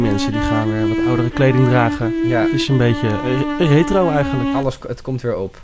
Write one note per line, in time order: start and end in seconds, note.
0.00 0.32 C#4
0.32 0.63 D4
0.63 1.30 E4
1.32 1.99 D4
2.01 2.67 E4
2.67 4.01 D4
4.01 4.63 C#4